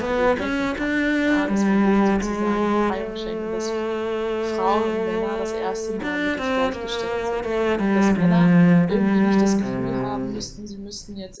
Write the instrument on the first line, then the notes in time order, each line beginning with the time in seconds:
cello
0.00 B3
0.39 C#4
0.78 D4
1.48 G3
2.21 G#3
2.93 A3
6.02 D4
6.37 C4
6.72 A#3
7.44 A3
7.79 G3
8.16 F3
8.89 G3
9.61 C3